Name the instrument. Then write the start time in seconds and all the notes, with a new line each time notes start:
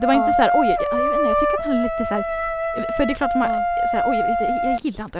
flute
0.00 F5
0.77 D5
1.56 E5
3.20 F5